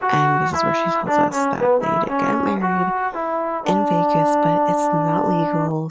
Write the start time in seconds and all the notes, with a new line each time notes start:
0.01 F#4
0.53 E4
1.06 D4
1.31 C#4
1.59 B3
1.80 E4
2.08 C#4
2.61 F#4
3.13 E4
3.64 D4